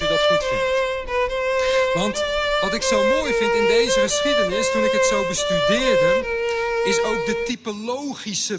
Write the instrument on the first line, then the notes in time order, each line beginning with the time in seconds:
violin
0.00 D5
0.41 C5
1.07 B4
1.28 C5
2.13 D5
2.80 C5
3.23 A#4
3.86 C5
4.09 D5
4.49 C5
5.36 D5
5.79 C5
6.22 A#4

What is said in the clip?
u dat goed vindt. Want wat ik zo mooi vind in deze geschiedenis, toen ik het zo bestudeerde, is ook de typologische